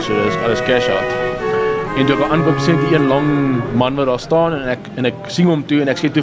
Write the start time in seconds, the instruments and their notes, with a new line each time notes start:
0.00 double bass A#3, cello F#4, viola C#5, trumpet F#5
0.26 trumpet E5
0.48 double bass B3, viola B4, trumpet D#5
1.39 double bass F#3, viola A4, trumpet C#5
1.85 double bass G#3, cello D#4, viola G#4, trumpet C5
2.32 double bass C#3, cello F4, trumpet C#5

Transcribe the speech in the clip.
So dis alles cash out. En toe ek aankom, sien ek die een lang man wat daar staan en ek en ek sien hom toe en ek sê toe